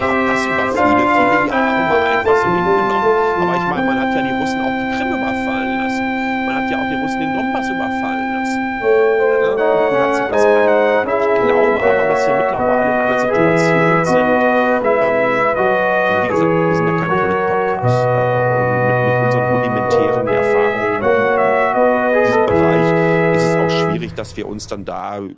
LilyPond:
<<
  \new Staff \with { instrumentName = "trumpet" } { \time 4/4 \tempo 4 = 80 e''4 f''4 g''4 a''4~ | a''4 g''2.~ | g''1~ | g''8. fis''4 gis''8 fis''8 e''4~ e''16~ |
e''8. dis''4 e''4 dis''4 e''16~ | e''8. dis''4 cis''2 dis''16~ | dis''2. e''4 | fis''8 e''8 dis''4 e''2 | }
  \new Staff \with { instrumentName = "horn" } { \time 4/4 c''4. b'8 c''2~ | c''1~ | c''2.~ c''8. cis''16~ | cis''16 c''8 cis''4 c''4 gis'4 cis''16~ |
cis''8. b'2.~ b'16~ | b'2~ b'8. ais'4 b'16~ | b'1 | cis''4 b'2. | }
  \new Staff \with { instrumentName = "trombone" } { \time 4/4 g'4 f'4 e'4 f'4~ | f'4 e'2.~ | e'1~ | e'8. dis'8 cis'8 dis'4 e'4 fis'16~ |
fis'4.~ fis'16 gis'4 fis'4 e'16~ | e'8. fis'4 gis'4 fis'4~ fis'16~ | fis'2. gis'4 | fis'4. gis'16 a'16 gis'2 | }
  \new Staff \with { instrumentName = "tuba" } { \time 4/4 c'4 d'4 c'8 ais8 a16 f16 g8 | a8 f8 c'2.~ | c'2.~ c'8. a16~ | a4.~ a16 gis4 cis'8 b8 ais16~ |
ais8. b4 e4 b4 gis16~ | gis8. fis4 e4 fis4 b,16~ | b,2 b8 ais8 gis4 | ais4 b4 e2 | }
>>